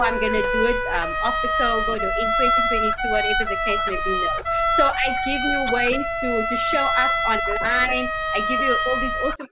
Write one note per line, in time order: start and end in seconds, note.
0.00 0.98 B4
1.01 1.97 D#5
1.97 2.96 E5
2.97 3.46 F#5
3.46 3.91 E5
3.91 4.40 D#5
4.44 4.92 E5
4.92 5.90 F#5
5.91 7.88 E5
7.88 9.35 D#5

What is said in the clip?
I'm going to do it um, after COVID or in 2022, whatever the case may be, no. So I give you ways to, to show up online. I give you all these awesome,